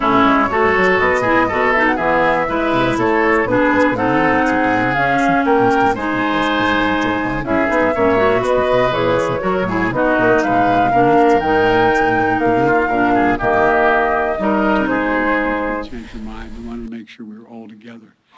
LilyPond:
<<
  \new Staff \with { instrumentName = "flute" } { \time 4/4 \tempo 4 = 121 cis''2 dis''4. e''16 fis''16 | e''2 cis''4 b'4 | fis''2 f''4 g''4 | gis''2. e''4~ |
e''4 dis''4 cis''2 | dis''4 f''2 g''4~ | g''4 f''2 dis''4~ | dis''2 c''2 | }
  \new Staff \with { instrumentName = "oboe" } { \time 4/4 e'4 a'4. gis'8 a'4 | gis'4 b'4 a'4 gis'4 | a'4 gis'2 ais'4 | c''2. gis'4 |
cis''4 b'2 ais'8 gis'8 | fis'4 b'4 ais'2~ | ais'4. f'8 ais'8 gis'8 g'4~ | g'4 ais'4 gis'2 | }
  \new Staff \with { instrumentName = "clarinet" } { \time 4/4 cis'4 fis'4. e'8 fis'8 dis'8 | b4 e'2 d'4 | dis'2 cis'2 | dis'2. e'8 dis'8 |
cis'8 fis'4. gis'4 fis'8 e'8 | dis'2 d'4 dis'4~ | dis'2 d'4 ais4~ | ais4 dis'2. | }
  \new Staff \with { instrumentName = "bassoon" } { \time 4/4 a8 gis8 a8 fis8 b4 b,4 | e4 gis4 a4 b4 | c'2 cis'4 ais4 | gis2. cis'8 b8 |
ais4 b4 e4 fis4 | b8 ais8 gis4 ais4 dis4~ | dis4 ais4 ais,4 dis4~ | dis4 g4 gis2 | }
>>